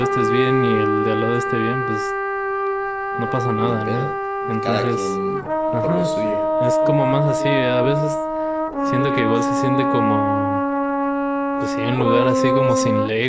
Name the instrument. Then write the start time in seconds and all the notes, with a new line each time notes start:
trombone
0.00 G4
5.45 D#4
8.72 C#4
12.00 C4